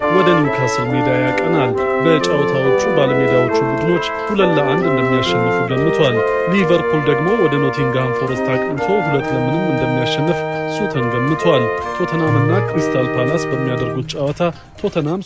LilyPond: <<
  \new Staff \with { instrumentName = "trumpet" } { \time 4/4 \tempo 4 = 137 d''4 e''4 f''2 | e''4 d''2 e''4 | c''2 d''4 e''4 | f''4 dis''2 d''4~ |
d''2. dis''4 | f''4 g''2.~ | g''4 d''4 dis''4 d''4~ | d''4 dis''2. | }
  \new Staff \with { instrumentName = "horn" } { \time 4/4 a'2. g'4~ | g'4 a'4 g'8 f'8 e'4~ | e'4 a'4 g'2 | a'4 ais'4 c''4 ais'4~ |
ais'2. g'4 | ais'1~ | ais'2 c''4 ais'4~ | ais'1 | }
  \new Staff \with { instrumentName = "trombone" } { \time 4/4 f'4 e'4 d'2 | c'2 b2 | a4 e'4 d'4 c'4~ | c'4 g'4 f'2~ |
f'2. dis'4 | d'4 dis'2.~ | dis'4 f'2.~ | f'8 gis'8 g'2. | }
  \new Staff \with { instrumentName = "tuba" } { \time 4/4 d'4 cis'4 d'4 b4 | c'4 f4 g4 gis4 | a2 b4 c'4 | f4 g4 a4 ais4~ |
ais2. c'4 | ais4 dis2.~ | dis4 ais4 a4 ais4 | ais,4 dis2. | }
>>